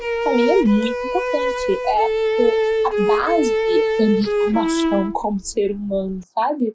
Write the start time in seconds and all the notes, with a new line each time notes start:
0.00 A#4
0.66 B4
1.96 A4
2.91 G#4
3.26 A4
4.24 G#4
4.53 E4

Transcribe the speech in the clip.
a família é muito importante. É, tipo, a base da minha formação como ser humano, sabe?